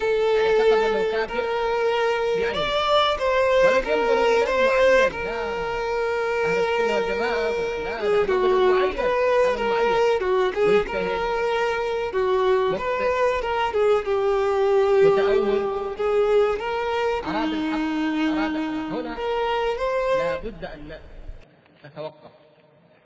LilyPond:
\new Staff \with { instrumentName = "violin" } { \time 4/4 \tempo 4 = 94 a'2 ais'2 | d''4 c''4 ais'4 c''4 | ais'1~ | ais'8 gis'8 fis'4 b'4 ais'4 |
fis'8 gis'8 ais'2 fis'4 | b'4 ais'8 gis'8 g'2~ | g'4 gis'4 ais'4 dis'4~ | dis'2 ais'4 c''4 | }